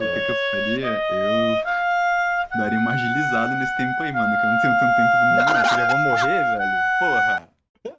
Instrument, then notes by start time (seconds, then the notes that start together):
clarinet
0.00 C#5
0.82 D#5
1.64 F5
2.50 F#5
4.13 F5
6.57 F#5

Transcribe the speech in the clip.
o horas. que, que eu faria? Eu daria uma agilizada nesse tempo aí, mano, que eu não tenho tanto tempo do mundo, não. Eu já vou morrer, velho. Porra.